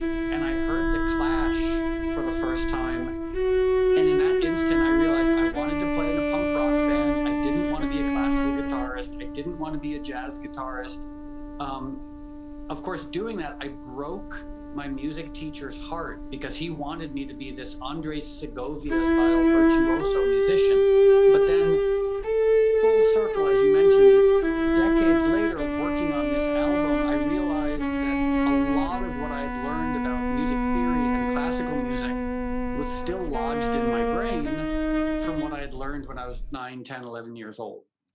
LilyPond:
\new Staff \with { instrumentName = "viola" } { \time 4/4 \tempo 4 = 54 e'2. fis'4 | e'4 d'2 cis'4 | d'1~ | d'1~ |
d'4 e'4 g'2 | a'4 g'4 e'4 d'4~ | d'4 cis'4 b2~ | b2 ais4 dis'4 | }